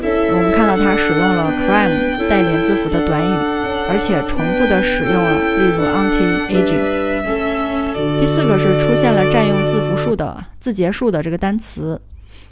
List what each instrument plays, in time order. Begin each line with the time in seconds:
0.00 tuba C#4, viola E4, clarinet A4, violin E5
0.74 viola D4, tuba D4, violin F#5
1.44 tuba B3, clarinet B4, violin G5
2.16 tuba C#4, viola E4, clarinet A4
2.89 viola D4, tuba D4, violin F#5
3.63 tuba C#4
4.34 tuba B3, clarinet B4, violin G5
5.03 tuba C#4, clarinet A4
5.09 viola E4
5.77 tuba D4, viola D4, violin F#5
6.48 tuba G3, clarinet B4, violin E5
7.24 tuba A3, viola C#4, clarinet A4
7.94 tuba D3, viola F#4, violin D5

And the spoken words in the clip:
我们看到它使用了 crime 带连字符的短语。而且重复的使用了，例如 anti-aging。第四个是出现了占用字符数的字节数的这个单词，